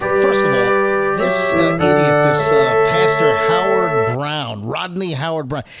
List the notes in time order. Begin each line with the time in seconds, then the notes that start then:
0.00 G3 G4 B4 D5
1.16 F#3 C#5 E5
1.52 E3
1.79 D3 A4 D5 F#5
2.36 A3 C#5 E5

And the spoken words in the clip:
First of all, this uh, idiot, this uh, Pastor Howard-Browne, Rodney Howard-Browne,